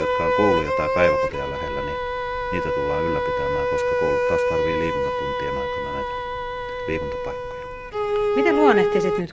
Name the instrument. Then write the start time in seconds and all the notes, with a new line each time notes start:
violin
0.00 B4
0.64 C5
1.32 B4
7.91 G#4